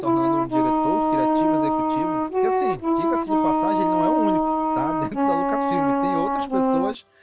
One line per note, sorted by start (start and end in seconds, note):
0.00 0.46 E4
0.47 2.29 D#4
2.29 2.75 F#4
2.79 3.24 E4
3.24 5.09 D#4
5.09 6.47 C#4
6.47 6.93 C4